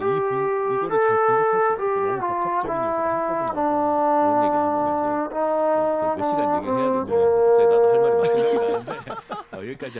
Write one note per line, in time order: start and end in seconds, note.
0.00 0.88 G4
0.89 1.77 A4
1.78 2.20 G4
2.20 2.64 F4
2.67 3.54 E4
3.54 5.30 D4
5.31 6.18 D#4
6.18 6.62 D4
6.63 7.06 C4
7.06 8.83 A#3